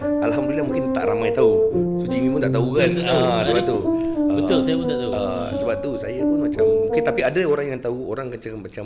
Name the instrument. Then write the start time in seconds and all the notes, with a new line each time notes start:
tuba
0.00 D4
0.69 C4
1.02 A#3
1.36 A3
1.72 F3
2.07 C4
2.40 C3
2.76 F3
3.46 F4
3.84 E4
4.14 D4
4.47 C4
4.81 B3
5.50 C#4
6.19 D4
6.56 A3
6.89 A#3